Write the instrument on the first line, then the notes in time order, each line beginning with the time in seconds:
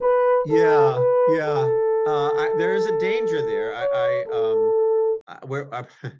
horn
0.00 B4
0.49 A4
0.93 B4
1.43 A4
3.78 C#5
4.26 A4